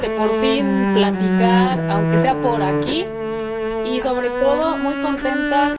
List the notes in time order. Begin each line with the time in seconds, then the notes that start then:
0.02 A3
0.58 G3
1.13 F#3
1.74 E3
2.29 D3
2.91 A3
4.05 B3
4.62 C#4
5.21 D4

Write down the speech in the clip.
de por fin platicar, aunque sea por aquí, y sobre todo muy contenta